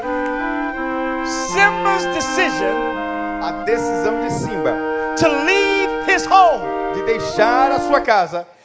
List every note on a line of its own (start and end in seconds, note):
0.00 0.37 B3
0.00 0.73 D4
0.00 0.72 B4
0.00 1.48 G5
0.38 0.74 E4
0.72 1.47 C4
0.72 1.46 E4
0.72 3.65 C5
1.47 2.20 F3
1.47 2.20 F4
1.47 2.01 A5
2.01 2.93 G5
2.20 2.56 C4
2.20 3.66 D#4
2.57 2.93 A#3
2.93 3.66 G#3
2.93 4.41 F5
3.66 4.40 A#3
3.66 4.39 D4
3.66 8.06 A#4
4.39 6.60 D#3
4.39 6.58 D#4
4.39 6.58 G5
6.58 7.33 D#4
6.58 7.32 G4
6.58 6.95 F5
6.95 7.30 D#5
7.30 8.06 D4
7.30 8.05 F4
7.30 8.03 F5